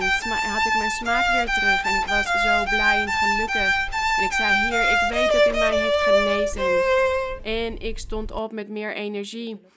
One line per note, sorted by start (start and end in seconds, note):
0.00 0.20 G5
0.21 1.03 A5
1.05 1.46 F5
1.47 1.83 G5
1.83 2.04 A5
2.07 2.25 G5
2.25 2.66 F5
2.66 3.07 G5
3.07 3.47 A5
3.47 3.88 G5
3.92 4.30 A5
4.30 4.71 G5
4.71 5.12 F5
5.12 5.30 D#5
5.30 5.51 D5
5.53 5.71 D#5
5.71 6.53 D5
6.57 7.39 C5